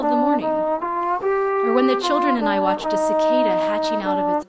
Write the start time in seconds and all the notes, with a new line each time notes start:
0.00 D4
0.40 D#4
0.80 F4
1.21 G4
2.01 F4
2.39 D4
2.83 D#4
4.03 D4